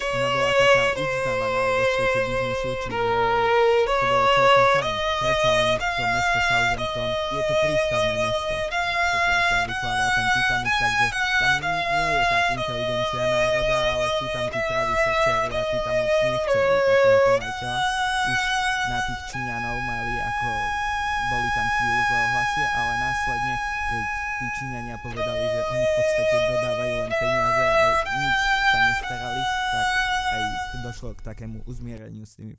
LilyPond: \new Staff \with { instrumentName = "violin" } { \time 4/4 \tempo 4 = 62 cis''4 c''2 ais'4 | cis''4 dis''4 f''4 dis''4~ | dis''4 f''4 fis''4 gis''8 fis''8 | f''4 dis''2 e''4 |
dis''4 cis''4 fis''2 | gis''1~ | gis''2 dis''2 | e''4 g''4 fis''2 | }